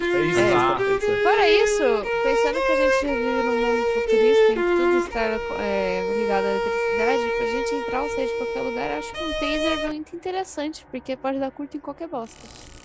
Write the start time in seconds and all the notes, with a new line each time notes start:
0.00 F4
0.77 G4
1.00 G#4
2.03 A#4
2.53 C5
3.07 A#4
4.06 A4
4.56 F4
5.11 A#4
9.13 D#5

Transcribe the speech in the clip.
Tipo, é isso É. que vocês estão pensando. Fora isso, pensando que a gente vive num mundo futurista em que tudo está é, ligado à eletricidade, pra gente entrar ou sair de qualquer lugar, eu acho que um taser é muito interessante, porque pode dar curto em qualquer bosta.